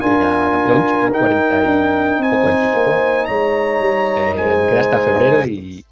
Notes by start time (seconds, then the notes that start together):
0.00 D4 F4 A#4 G#5
1.10 D#4 G5
1.65 D4
2.17 C4 C5 G#5
2.73 A#3
3.25 G#3 C#5 A#5
3.79 G3
4.37 G#3 C5 G#5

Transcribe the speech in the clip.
te queda tampoco mucho. Yo 40 y poco. 40 y pico. Eh, me queda hasta febrero y,